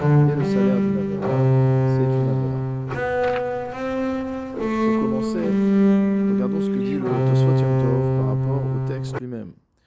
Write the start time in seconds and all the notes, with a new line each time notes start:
0.00 D3
0.40 G3
1.25 C3
2.93 B3
3.72 C4
4.60 A3
5.41 G3
7.07 C3